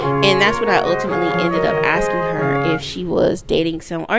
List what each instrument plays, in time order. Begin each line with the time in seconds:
0.00 double bass C#3, trombone F4, flute G#4, trumpet C#5
0.43 double bass A#3, flute A#4
0.66 trombone F#4
0.84 double bass G#3, flute C5, trumpet D#5
1.07 double bass F#3, trombone G#4, flute C#5, trumpet F5
1.32 double bass F3
1.50 double bass F#3, trombone A#4, trumpet D#5
1.72 double bass D#3
1.93 double bass G#3, trombone G#4, flute C5
2.36 double bass C#3, flute C#5, trumpet F5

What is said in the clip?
And that's what I ultimately ended up asking her if she was dating some or